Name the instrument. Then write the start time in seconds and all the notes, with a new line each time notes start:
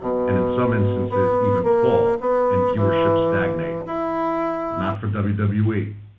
bassoon
0.00 B2
1.09 B3
1.63 A#3
2.20 B3
2.75 E3
3.86 E4